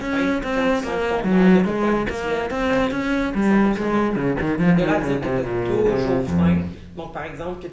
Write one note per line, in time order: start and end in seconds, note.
0.00 0.42 C#4
0.43 0.83 C4
0.83 1.23 A#3
1.23 1.64 F#3
1.64 2.06 G#3
2.09 2.50 A#3
2.50 2.91 C4
2.91 3.33 C#4
3.34 3.76 G3
3.76 4.15 G#3
4.15 4.36 C#3
4.40 4.58 D#3
4.58 4.79 F3
4.80 5.01 D#3
5.02 5.23 C#3
5.24 5.43 C3
5.43 5.85 A#2
5.89 6.27 C3
6.27 6.69 F2